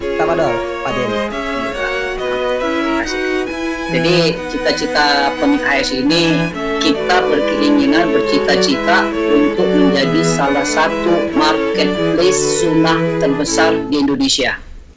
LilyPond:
<<
  \new Staff \with { instrumentName = "violin" } { \time 4/4 \tempo 4 = 138 cis''2 dis''4 e''4 | fis''4 dis''4 e''4 fis''4 | gis''2 fis''2~ | fis''2 gis''4 e''4 |
d''2 cis''4. d''8 | e''4 cis''4 d''4 e''4 | fis''4 e''8 d''8 cis''4 d''4 | cis''8 b'2~ b'8 a'4 | }
  \new Staff \with { instrumentName = "violin" } { \time 4/4 gis'4 ais'8 cis''4 c''8 cis''4~ | cis''4 b'4. ais'8 b'4~ | b'1~ | b'2. a'4 |
b'2 a'2 | b'4 a'2 gis'4 | b'2 a'4. gis'8 | a'2 gis'4 e'4 | }
  \new Staff \with { instrumentName = "viola" } { \time 4/4 f'2 gis'2 | fis'2 e'4 fis'4 | e'2 dis'2~ | dis'2 d'4 cis'4 |
fis'4 e'2 fis'4 | e'2 fis'4 b4 | d'4 e'2 d'8 e'8 | fis'4 e'4. d'8 cis'4 | }
  \new Staff \with { instrumentName = "cello" } { \time 4/4 cis'8 c'8 ais4 gis4 cis'4 | ais4 b4 cis'4 dis'4 | e'4 e4 b2~ | b2 e4 a4~ |
a4 gis4 a4 gis8 fis8 | gis4 a8. gis16 fis4 e4 | b8 a8 gis4 a8 cis'8 fis8 e8 | d4 e2 a,4 | }
>>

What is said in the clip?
Tafadol, Pak Dery. Alhamdulillah. Nah, terima kasih. Jadi cita-cita pernik HSI ini kita berkeinginan bercita-cita untuk menjadi salah satu marketplace sunnah terbesar di Indonesia.